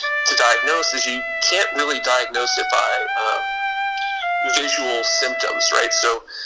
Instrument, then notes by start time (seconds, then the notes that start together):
trumpet
0.02 D5
0.78 E5
2.34 F#5
3.07 G5
4.22 F5
4.62 E5